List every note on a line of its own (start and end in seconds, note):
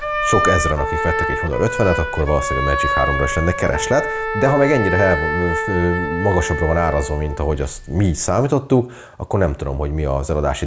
0.00 0.74 D5
0.75 1.49 A4
1.51 2.25 B4
2.25 3.72 C#5
3.72 7.42 A4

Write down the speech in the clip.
sok ezren, akik vettek egy Honor 50-et, akkor valószínűleg a Magic 3-ra is lenne kereslet, de ha meg ennyire el, magasabbra van árazva, mint ahogy azt mi számítottuk, akkor nem tudom, hogy mi az eladási